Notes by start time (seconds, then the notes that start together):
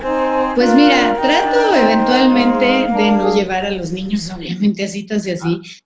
0.00 C4 D#4 C5 G#5
0.56 D4 F4 A#4 F5
1.16 D#4 G5
1.44 D4
1.70 C4 C5
2.01 A#3
2.30 G#3 F5
2.88 A#3 D4 A#4
3.18 G#4